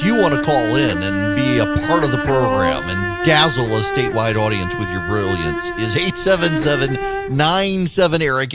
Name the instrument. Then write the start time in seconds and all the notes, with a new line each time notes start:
cello
0.00 D4
0.44 D#4
0.92 D4
1.82 D#4
2.05 D4
2.29 C4
2.75 F4
3.67 G4
4.11 F4
6.38 D#4
6.65 F4
6.87 G4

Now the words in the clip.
you want to call in and be a part of the program and dazzle a statewide audience with your brilliance, is 877 97 Erick,